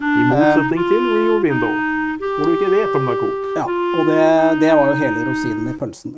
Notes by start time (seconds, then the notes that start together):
0.00 D4
0.37 D#4
0.73 F4
1.46 D#4
2.18 G4
3.64 F4
4.33 D#4